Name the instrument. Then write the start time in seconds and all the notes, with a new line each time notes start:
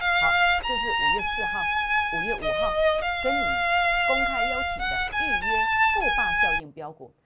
violin
0.00 F5
0.63 A#5
1.18 G#5
2.42 D#5
3.01 F5
4.79 F#5
5.12 G#5
5.42 A5
6.00 G#5